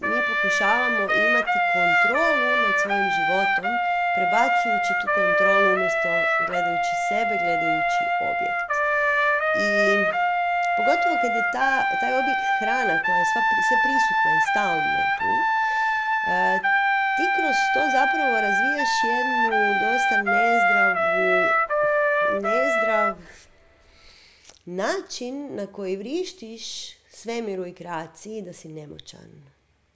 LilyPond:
\new Staff \with { instrumentName = "trumpet" } { \time 4/4 \tempo 4 = 83 d''4. dis''8 f''4 d''4 | g''4 f''2 d''4 | e''4 f''2. | d''4 dis''4 f''2 |
g''2 a''2 | g''4 a''2 g''4~ | g''2 a''4 g''4 | f''4 e''4 d''4 e''4 | }